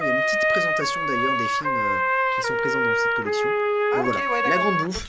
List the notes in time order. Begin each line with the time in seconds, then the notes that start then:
0.00 D#5
0.80 C#5
1.64 C5
2.43 A#4
3.25 G#4
4.03 C#5